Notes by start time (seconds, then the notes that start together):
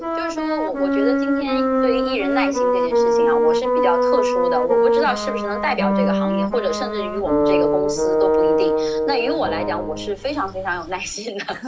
0.00 E4
0.35 D#4
0.73 C#4
1.45 C4
2.17 C#4
2.53 B3
2.89 A#3
3.61 B3
4.68 A#3
5.05 G#3
5.77 G3
6.49 G#3
7.24 D3
7.95 D#3
9.40 G#2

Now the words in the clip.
就是说我我觉得今天对于艺人耐心这件事情啊，我是比较特殊的，我不知道是不是能代表这个行业，或者甚至于我们这个公司都不一定。那于我来讲，我是非常非常有耐心的，